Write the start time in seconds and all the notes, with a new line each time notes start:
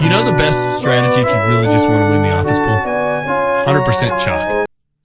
0.00 B2 D4 F#4 B4
0.80 B3 F#4 B4 D5
1.23 C#4 E4 E5
1.40 A4
1.63 D4 F#5
2.05 D3
2.43 D4 F#4 A5
2.65 C#4
2.83 B3 D5 G#5
3.23 C#4 F4 C#5
3.66 F#3 F#4 A#5
4.08 F4 G#5
4.28 D#4
4.46 G#3 C5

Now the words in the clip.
You know the best strategy if you really just want to win the office pool? 100% chalk.